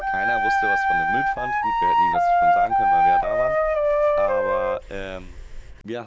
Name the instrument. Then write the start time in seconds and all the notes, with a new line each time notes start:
flute
0.00 G5
1.35 G#5
1.62 A#5
2.14 F5
2.69 G5
3.22 D#5
3.74 D5
4.27 C5